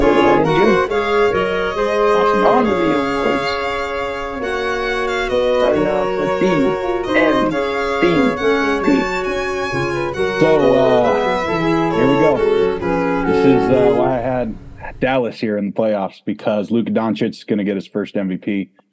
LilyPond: <<
  \new Staff \with { instrumentName = "violin" } { \time 4/4 \tempo 4 = 136 cis''4 fis''4 f''4 dis''4~ | dis''2 f''2~ | f''2 fis''4. f''8 | dis''4 cis''2. |
dis''4 f''2 fis''4 | a''4 gis''2 fis''4 | dis''4 e''2 cis''4 | a'4 b'4 a'4 gis'4 | }
  \new Staff \with { instrumentName = "flute" } { \time 4/4 gis'4 ais'8 c''8 cis''2 | c''2 cis''2~ | cis''1 | b'4 ais'2. |
c''4 cis''2.~ | cis''2~ cis''8 b'8 ais'4 | b'2 a'16 gis'8. a'4 | cis'4 gis'4 fis'4. f'8 | }
  \new Staff \with { instrumentName = "clarinet" } { \time 4/4 f'4 fis'4 gis'4 ais'4 | gis'1~ | gis'2 fis'2~ | fis'1~ |
fis'4 gis'2 cis'4 | fis'2 f'4 fis'4~ | fis'4 b4 e'2 | fis'4 cis'2. | }
  \new Staff \with { instrumentName = "tuba" } { \time 4/4 cis'8 c'8 ais4 gis4 fis4 | gis2 cis'2~ | cis'2 ais2 | b4 fis2 fis'8 f'8 |
dis'4 cis'4. b8 a8 gis8 | fis4 cis'4 cis4 fis4 | b8 a8 gis8 fis8 e4 a4 | gis8 fis8 f4 fis4 cis4 | }
>>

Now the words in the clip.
a way to win in June. Awesome. On to the awards. Starting off with the MVP. So uh, here we go. This is uh, why I had Dallas here in the playoffs because Luka Doncic is going to get his first MVP.